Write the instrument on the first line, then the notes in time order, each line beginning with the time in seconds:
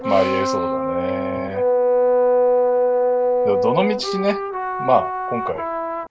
trombone
0.00 C4
1.51 B3
4.02 G4
4.53 F#4
5.56 E4